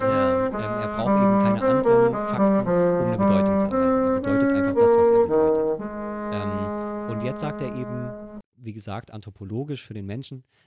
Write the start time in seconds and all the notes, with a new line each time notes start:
0.00 C4
0.51 G#3
1.04 G3
1.60 C4
1.83 A#3
2.12 G#3
2.37 G3
2.65 F3
3.17 G3
3.69 C4
4.21 C#4
4.74 A#3
5.27 D#3
5.78 G#3